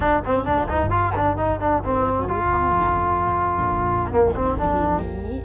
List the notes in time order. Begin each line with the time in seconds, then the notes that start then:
0.00 D4
0.25 C4
0.44 D4
0.68 D#4
0.90 F4
1.15 D4
1.37 D#4
1.60 D4
1.83 C4
2.28 F4
4.11 A#3
4.35 C4
4.58 D4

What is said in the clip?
ที่จะรู้กันหรือรู้ป้องกันตั้งแต่นาทีนี้